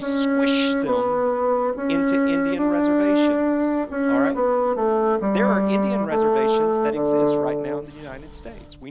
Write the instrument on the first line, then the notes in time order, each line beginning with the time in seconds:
bassoon
0.00 C#4
0.85 B3
1.76 C#4
2.57 D4
3.90 C#4
4.34 B3
4.75 A3
5.20 G3
6.09 A3
6.93 D3